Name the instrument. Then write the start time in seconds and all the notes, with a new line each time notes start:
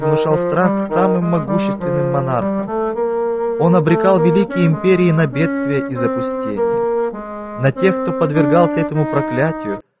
bassoon
0.00 D#3
0.28 F3
0.59 G3
0.88 D#3
1.20 G#3
1.46 G3
1.79 F3
2.38 G3
2.66 A3
2.94 A#3
3.86 A3
4.15 A#3
4.49 C#4
4.71 G#3
5.31 C#4
5.94 C4
6.55 A#3
7.12 G#3
7.75 C4
8.32 D4
8.93 D#4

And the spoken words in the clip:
внушал страх самым могущественным монархам. Он обрекал великие империи на бедствие и запустение. На тех, кто подвергался этому проклятию,